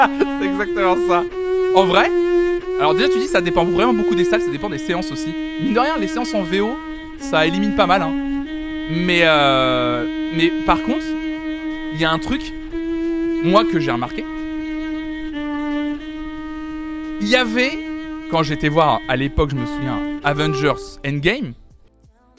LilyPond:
\new Staff \with { instrumentName = "viola" } { \time 4/4 \tempo 4 = 92 cis'4 f'4 fis'4 f'4 | fis'4 f'2 dis'4~ | dis'2. cis'4~ | cis'4 dis'2.~ |
dis'2.~ dis'8 e'8~ | e'4. dis'2 d'8~ | d'8 dis'2.~ dis'8~ | dis'2 d'4 g'4 | }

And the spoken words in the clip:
c'est exactement ça. En vrai, alors déjà tu dis ça dépend vraiment beaucoup des salles, ça dépend des séances aussi. Mine de rien, les séances en VO, ça élimine pas mal. Hein. Mais, euh, mais par contre, il y a un truc, moi que j'ai remarqué, il y avait, quand j'étais voir à l'époque, je me souviens, Avengers Endgame,